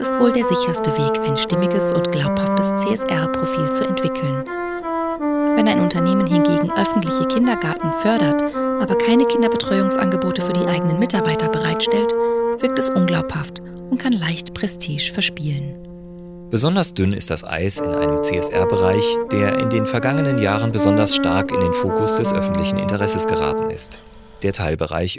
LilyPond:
\new Staff \with { instrumentName = "bassoon" } { \time 4/4 \tempo 4 = 81 c'8 b8 a4 f4 g4 | c'2 f'8 e'8 d'4 | c'8 d'8 e'8 c'8 f'8 e'8 d'8 c'8 | ais4 c'4 f4 a4 |
ais4 c'4 f2~ | f1 | d4 ais4 c'4 cis'4 | d'8 cis'8 b8 a8 g4 a4 | }